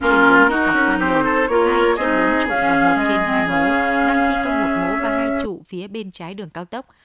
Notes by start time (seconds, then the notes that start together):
0.00 A#3 C#4 F4 A#4
0.48 D#4 F#4
0.73 C#4
0.98 C4 G4 C5
1.23 A4
1.47 A#3 F4 A#4 C#5
1.95 C4 D#4 G#4 D#5
2.47 C#4 F5
2.95 G#3 D#5
3.24 C4
3.45 C#3 C#4 F5
4.44 E5
4.98 C#4